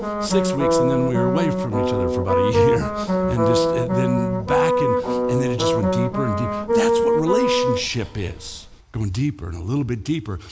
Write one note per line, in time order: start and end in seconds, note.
0.00 0.28 G#3
0.29 0.57 F#3
0.57 1.12 E3
1.13 1.68 F#3
1.69 2.25 B2
2.26 2.52 B3
2.52 2.79 A#3
2.79 3.06 G#3
3.07 3.34 F#3
3.34 3.87 E3
3.87 4.43 F#3
4.46 5.02 B3
5.03 5.57 B2
5.57 5.81 E3
5.81 6.09 F#3
6.12 6.67 G#3
6.67 7.22 A#3
7.25 7.80 B3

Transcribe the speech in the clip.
six weeks and then we were away from each other for about a year and just and then back and, and then it just went deeper and deeper. That's what relationship is going deeper and a little bit deeper.